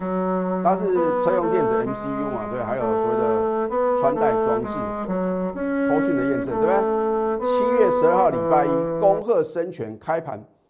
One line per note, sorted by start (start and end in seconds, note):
0.00 0.92 F#3
0.94 1.40 B3
1.41 1.84 A3
1.84 2.77 G#3
2.79 3.69 A3
3.69 4.14 B3
4.14 4.60 A3
4.63 5.07 G#3
5.07 5.53 F#3
5.54 6.46 C#4
6.50 7.38 A3
7.38 8.28 B3
8.28 9.21 E3